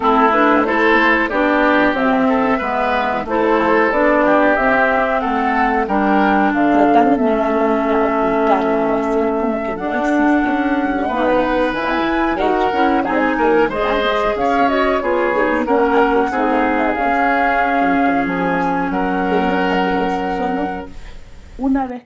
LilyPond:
<<
  \new Staff \with { instrumentName = "flute" } { \time 4/4 \tempo 4 = 92 a'8 b'8 c''4 d''4 e''4~ | e''4 c''4 d''4 e''4 | fis''4 g''4 f''4 e''4~ | e''2. fis''4~ |
fis''2 gis''4 fis''4 | gis''4 dis''4 f''8 dis''8 cis''4 | fis''2 f''2 | gis''4 fis''2. | }
  \new Staff \with { instrumentName = "oboe" } { \time 4/4 e'4 a'4 g'4. a'8 | b'4 a'4. g'4. | a'4 ais'4 a'2~ | a'1~ |
a'4 b'2 ais'4 | gis'8 ais'8 c''4 cis''4 gis'4 | ais'4 gis'2.~ | gis'4 ais'2. | }
  \new Staff \with { instrumentName = "clarinet" } { \time 4/4 c'8 d'8 e'4 d'4 c'4 | b4 e'4 d'4 c'4~ | c'4 d'2 cis'4~ | cis'2. d'4~ |
d'4 dis'4 e'4 fis'8 e'8 | dis'4 gis'4. fis'8 f'8 dis'8 | cis'4 dis'4 cis'2~ | cis'1 | }
  \new Staff \with { instrumentName = "bassoon" } { \time 4/4 a2 b4 c'4 | gis4 a4 b4 c'4 | a4 g4 d4 a4~ | a2. d'4 |
cis'4 b4 e'4 dis'8 cis'8 | c'8 ais8 gis4 cis'4 b4 | ais4 c'4 cis'2 | f4 fis2. | }
>>